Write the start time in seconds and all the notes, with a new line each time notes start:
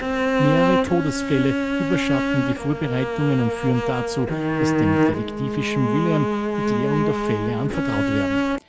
0.00 C4
0.87 C#4
2.56 A#3
4.29 D#3
5.13 G#3
7.73 C#4